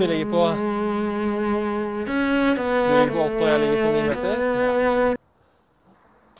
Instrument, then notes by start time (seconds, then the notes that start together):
cello
0.00 G#3
2.06 C#4
2.56 B3
3.08 A3
4.13 B3